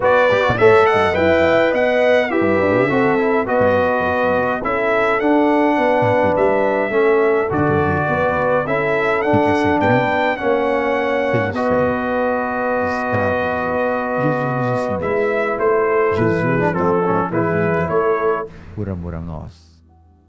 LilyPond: <<
  \new Staff \with { instrumentName = "trumpet" } { \time 4/4 \tempo 4 = 104 d''4 e''8 fis''8 g''4 fis''4 | e''2 dis''2 | e''4 fis''2 e''4~ | e''4 d''2 e''4 |
fis''4 g''4 fis''2 | dis''1~ | dis''2 e''4 c''4 | b'4 a'4 b'4 cis''4 | }
  \new Staff \with { instrumentName = "horn" } { \time 4/4 b'4 cis''8 dis''8 e''4 dis''4 | b'4 a'4 b'2 | a'2 b'2 | a'2 b'4 a'4~ |
a'4 b'4 cis''2 | b'1~ | b'2.~ b'8 a'8~ | a'8 gis'8 a'4 gis'4 a'4 | }
  \new Staff \with { instrumentName = "trombone" } { \time 4/4 fis'8 g'16 fis'16 a'4 b'2 | g'4 fis'8 e'8 fis'2 | e'4 d'2. | cis'4 fis'2 e'4 |
d'2 cis'2 | fis'1~ | fis'2 e'2~ | e'8. d'16 c'8 cis'8 e'2 | }
  \new Staff \with { instrumentName = "tuba" } { \time 4/4 b4 a4 e'4 b4 | e'8 d'8 c'4 b2 | cis'4 d'4 b4 g4 | a4 d4 b4 cis'4 |
d'4 b4 ais2 | b1~ | b2 gis4 a4 | e4 f4 e4 a4 | }
>>